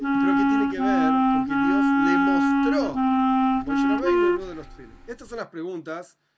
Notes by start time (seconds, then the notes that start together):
0.00 C#4
0.76 C4
1.46 C#4
2.91 C4
3.64 C#4
4.02 F4